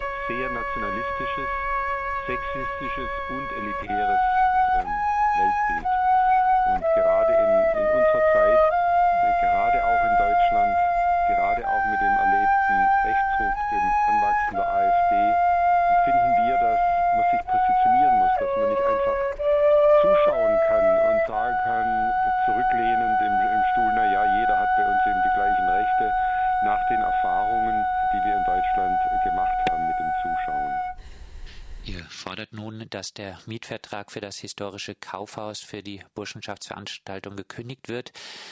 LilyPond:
\new Staff \with { instrumentName = "flute" } { \time 4/4 \tempo 4 = 62 cis''1 | fis''4 gis''4 fis''4 e''4 | dis''4 f''2. | g''2 gis''4 f''4~ |
f''2 fis''4 cis''4 | d''4 e''4 fis''2~ | fis''1~ | fis''1 | }